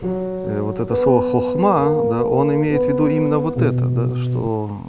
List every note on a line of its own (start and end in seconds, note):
0.02 0.89 F#3
0.89 1.78 B3
1.78 2.68 A#3
2.71 3.56 B3
3.56 4.45 B2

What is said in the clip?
э, вот это слово хохма, да, он имеет в виду именно вот это, да, что